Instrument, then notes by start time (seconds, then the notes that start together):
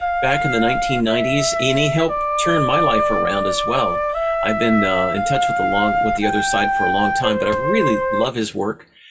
flute
0.00 F5
1.05 E5
2.07 D5
4.13 E5
5.15 F5
6.21 G5
7.22 C5